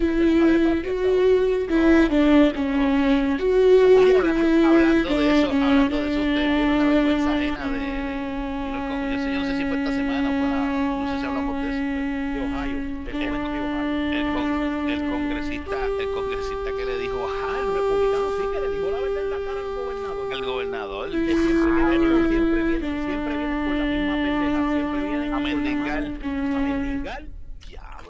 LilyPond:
\new Staff \with { instrumentName = "viola" } { \time 4/4 \tempo 4 = 71 e'4 fis'4 e'8 d'8 cis'4 | fis'4 e'4 d'8 cis'8 d'4~ | d'4 cis'2.~ | cis'2.~ cis'8 d'8~ |
d'2~ d'8 g'4.~ | g'1~ | g'4 e'2 d'4~ | d'2. cis'4 | }